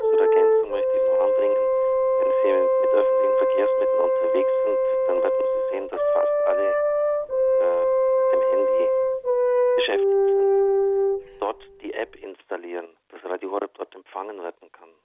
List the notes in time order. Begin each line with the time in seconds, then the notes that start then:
0.00 A4
0.69 C5
5.95 D5
7.29 C5
9.24 B4
9.90 G4